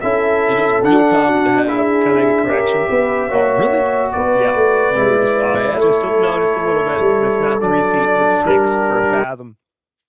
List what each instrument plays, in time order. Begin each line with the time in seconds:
0.00 tuba C#4, trombone E4, horn A4, trumpet E5
0.82 trombone D4, tuba D4, trumpet F#5
1.26 horn F#4
1.67 trombone E4, horn G#4, trumpet E5
2.46 tuba C#4, trombone G4, horn A#4
2.90 tuba B3, horn B4
3.28 tuba A#3, trombone F#4, horn C#5
4.12 tuba B3, horn B4, trumpet D5
4.55 tuba A3
4.95 tuba G#3, trombone E4
5.74 tuba A3, horn A4, trumpet C#5
6.99 tuba G3
7.61 tuba F#3, trombone D4, trumpet D5
8.45 tuba G3, horn G4, trumpet A#4